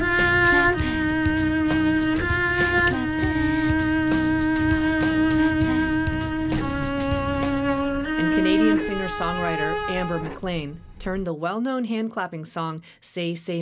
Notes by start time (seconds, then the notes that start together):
0.00 F4
0.73 D#4
2.21 F4
2.92 D#4
6.60 C#4
8.04 D#4
8.79 G#4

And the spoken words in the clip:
clap pat, a clap pat, oh, clap pat. And Canadian singer songwriter Amber McLean turned the well known hand clapping song Say, Say